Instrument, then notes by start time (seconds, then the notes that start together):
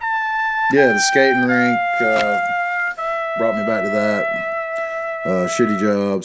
trumpet
0.00 A5
0.75 G5
1.48 F5
2.96 E5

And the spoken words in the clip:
yeah, the skating rink uh, brought me back to that uh, shitty job.